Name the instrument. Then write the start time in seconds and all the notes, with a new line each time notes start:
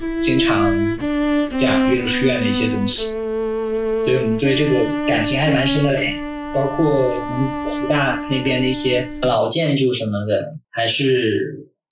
viola
0.00 E4
1.00 D4
1.51 C4
1.96 B3
2.97 A3
4.44 D4
5.43 C#4
5.94 D4